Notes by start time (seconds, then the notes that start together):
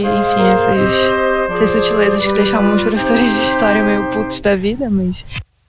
0.00 G#3 G#4 C5 F5
0.37 A#3
0.75 C4 G4 D#5
1.48 F3 G#4 D5
2.19 G3 G4 B4
2.59 F4
2.94 C3 D#4 G4 C5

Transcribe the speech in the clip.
enfim, essas, essas sutilezas que deixavam os professores de história meio putos da vida, mas